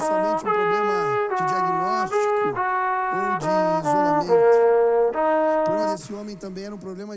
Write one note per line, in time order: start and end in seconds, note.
0.00 0.43 D#4
0.45 1.30 G#4
1.30 2.10 F#4
2.10 2.53 G#4
2.55 3.41 F#4
3.41 3.83 D#4
3.83 4.26 D4
4.27 5.13 A#3
5.13 5.99 D#4